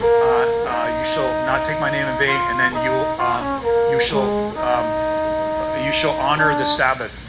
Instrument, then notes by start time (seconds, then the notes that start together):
trombone
0.00 A#3
0.68 D#4
2.26 F4
2.74 D#4
3.18 F4
3.40 C#4
3.62 A#3
4.11 G#3
4.54 D#4
6.37 D4